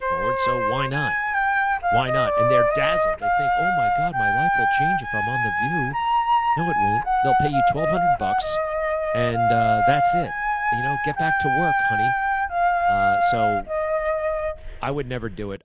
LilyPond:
\new Staff \with { instrumentName = "flute" } { \time 4/4 \tempo 4 = 132 c''2 gis''4 g''4 | f''8 dis''8 d''4 dis''4 f''4~ | f''4 g''2 gis''4~ | gis''4 ais''4. gis''4 fis''8~ |
fis''8 f''8 dis''8 f''8 fis''8 dis''4.~ | dis''8 f''2 gis''4.~ | gis''8 g''2. f''8~ | f''2 dis''2 | }